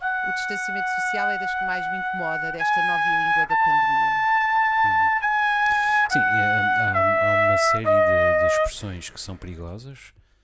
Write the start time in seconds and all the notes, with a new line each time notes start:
0.00 F#5
2.58 G#5
3.48 A5
5.21 G#5
6.09 F#5
6.94 E5
7.84 D#5